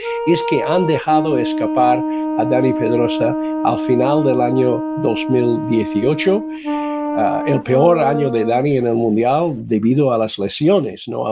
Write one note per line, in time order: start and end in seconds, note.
0.00 1.02 A#4
1.04 6.61 D#4
6.61 7.63 D4
7.63 8.64 A#3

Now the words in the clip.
es que han dejado escapar a Dani Pedrosa al final del año 2018. Ah, el peor año de Dani en el Mundial debido a las lesiones, no a